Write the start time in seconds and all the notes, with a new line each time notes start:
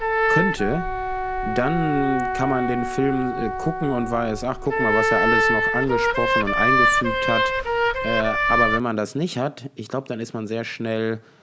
0.00 A4
0.57 F#4
4.69 A4
5.88 A#4
6.14 C5
6.46 D5
7.03 C5
7.64 A#4
7.94 C5
8.23 D5